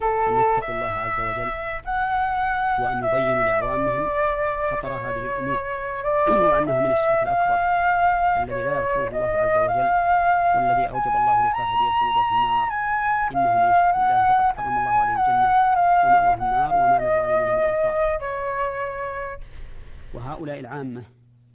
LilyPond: \new Staff \with { instrumentName = "flute" } { \time 4/4 \tempo 4 = 99 a'4 e''2 fis''4~ | fis''4 e''4 d''2 | cis''2 d''4 e''4 | f''2 cis''4 dis''4 |
f''2 gis''4 ais''4~ | ais''4 gis''4 f''4 fis''4 | gis''4 fis''4 f''4 fis''8 f''8 | dis''2 cis''2 | }